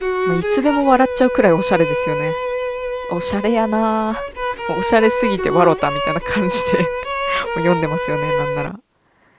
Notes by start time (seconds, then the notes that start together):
0.00 F#4
0.41 G#4
0.64 A#4
0.83 B4
4.10 C#5
4.35 B4
4.57 A#4
4.98 B4
5.37 F#4
5.78 C#5
6.21 B4
7.04 C#5
7.44 A#4
7.84 B4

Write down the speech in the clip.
まあ、いつでも笑っちゃうくらいおしゃれですよね。おしゃれやな。おしゃれすぎて笑ったみたいな感じで読んでますよねなんなら。